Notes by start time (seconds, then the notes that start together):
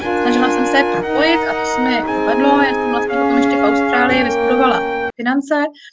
0.00 D4 F4 A#4 G#5
1.02 D#4 F#5
2.05 C4 G#4 G#5
3.07 C#4 F5
4.09 A#3 A#4 G5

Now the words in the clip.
Snažila jsem se je propojit a to se mi povedlo. Já jsem vlastně potom ještě v Austrálii vystudovala finance